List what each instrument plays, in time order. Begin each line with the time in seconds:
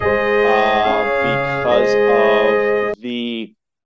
0.00 tuba G#3, trombone G#4, horn C5, trumpet D#5
0.83 tuba C#4, horn C#5, trumpet F5
1.25 tuba C#3
1.69 tuba G#3, horn C5, trumpet D#5